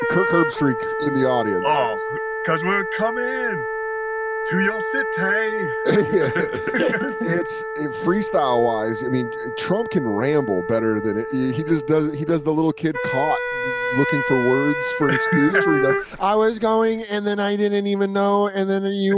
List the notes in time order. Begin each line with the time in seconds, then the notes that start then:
0.00 A#4
0.55 A4
12.94 B4
15.01 A4
15.52 G4